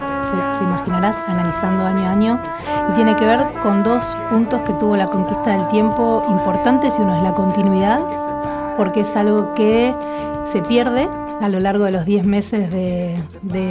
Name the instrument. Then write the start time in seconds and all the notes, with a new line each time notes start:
trombone
0.00 C#4
0.87 E4
2.65 D4
3.54 E4
4.43 D4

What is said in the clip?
se, te imaginarás, analizando año a año y tiene que ver con dos puntos que tuvo la conquista del tiempo importantes y uno es la continuidad, porque es algo que se pierde a lo largo de los 10 meses de,